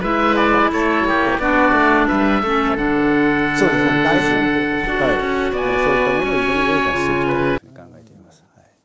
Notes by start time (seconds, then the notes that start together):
0.00 G#3 E4 B4 E5
0.36 D5
0.72 A3 A4 C#5
1.04 A#3 G4
1.39 B3 D4 F#4 D5
1.72 A3
2.07 G3 B4 E5
2.42 A3 C#4 A4
2.76 D3 D4 F#5
4.85 D4 F#4
5.19 C#4
5.52 B3 D5 G#5
6.23 C#4 C#5
6.91 C#3 F4
7.27 B4